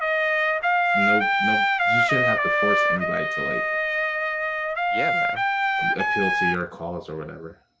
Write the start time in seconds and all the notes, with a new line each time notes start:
0.00 D#5
0.62 F5
1.20 G5
1.79 F5
2.09 D#5
2.38 D5
2.99 D#5
4.76 F5
5.36 G5
5.98 G#5